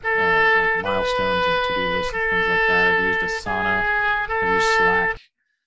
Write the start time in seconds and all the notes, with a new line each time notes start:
0.03 A4
0.84 B4
2.12 A4
3.45 G#4
4.28 A4